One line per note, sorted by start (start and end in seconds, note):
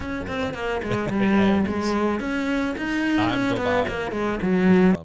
0.00 0.27 C#4
0.27 0.54 C4
0.54 0.81 A#3
0.83 1.10 G#3
1.10 1.65 G3
1.66 2.20 G#3
2.20 2.75 C#4
2.77 3.29 D#4
3.29 3.57 C#4
3.57 3.84 B3
3.88 4.11 A#3
4.11 4.39 G#3
4.42 4.95 F#3